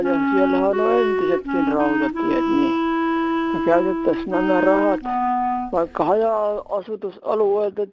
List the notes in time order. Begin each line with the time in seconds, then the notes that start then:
0.00 C#4
0.69 F#4
1.44 C#4
1.75 D#4
2.13 E4
4.27 D#4
5.00 B3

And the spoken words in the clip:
ja siellähän on entisetkin rautatiet, niin ja käytettäisiin nämä rahat vaikka haja-asutusalueelta